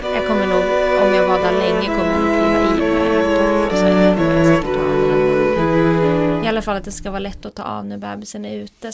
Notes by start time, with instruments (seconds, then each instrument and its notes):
0.00 cello B3, viola F#4, violin B4 D5
1.39 cello A3
1.85 cello G#3, viola E4, violin E5
2.78 cello A3, violin A4 C#5
3.24 cello G#3
3.70 cello F#3, viola D4, violin D5
4.17 cello E3, viola E4, violin C#5
4.61 cello D3, viola F#4, violin B4
5.55 cello E3, viola E4, violin G#4
6.01 viola D4